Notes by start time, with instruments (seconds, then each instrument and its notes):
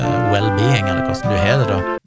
0.00 bassoon D4, clarinet F4, oboe A4, flute F5
0.37 bassoon B3, clarinet D4, oboe G4, flute G5
0.58 flute F5
0.77 clarinet C4, bassoon C4, flute E5
1.20 bassoon G3, clarinet B3, flute D5
1.37 oboe F4
1.56 bassoon A3, oboe E4, flute C5
1.63 clarinet C4
1.77 clarinet F4, oboe A4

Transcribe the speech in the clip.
well-being, eller hvordan du har det, da,